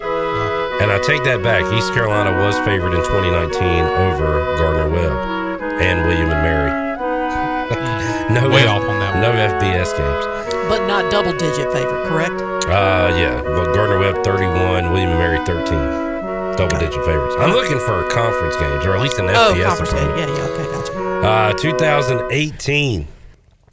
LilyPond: <<
  \new Staff \with { instrumentName = "flute" } { \time 4/4 \tempo 4 = 86 e''4 dis''4 cis''4 b'4 | dis''4 fis''4 dis''4 cis''4 | b'4 e''4 fis''4 gis''4~ | gis''4 fis''4 e''2~ |
e''16 dis''4 cis''4 b'4 dis''8.~ | dis''16 fis''2 e''4.~ e''16~ | e''16 dis''2.~ dis''8.~ | dis''4 cis''2 dis''4 | }
  \new Staff \with { instrumentName = "oboe" } { \time 4/4 b'2 ais'4 fis'4 | b'4 cis''4 b'4 ais'4 | gis'2 b'2 | cis''2 b'4 cis''4~ |
cis''8. b'4 ais'8 fis'4 b'8.~ | b'16 cis''4 b'2 ais'8.~ | ais'16 b'2.~ b'8.~ | b'2 ais'4 b'4 | }
  \new Staff \with { instrumentName = "clarinet" } { \time 4/4 gis'4 fis'2 dis'4 | fis'2.~ fis'8 e'8 | dis'4 cis'4 dis'4 e'4~ | e'4 fis'4 gis'4 fis'4~ |
fis'2~ fis'16 dis'4 fis'8.~ | fis'8. e'8 dis'4 e'4 fis'8.~ | fis'1 | gis'2 fis'2 | }
  \new Staff \with { instrumentName = "bassoon" } { \time 4/4 e4 b4 fis4 b,4 | b4 ais4 b4 fis4 | gis4 cis'4 b4 e'8 dis'8 | cis'8 b8 a4 gis4 ais4~ |
ais16 b4 fis4 b,4 b8.~ | b16 ais4 b4 cis'4 fis8.~ | fis16 b2.~ b16 ais8 | gis8 fis8 e4 fis4 b,4 | }
>>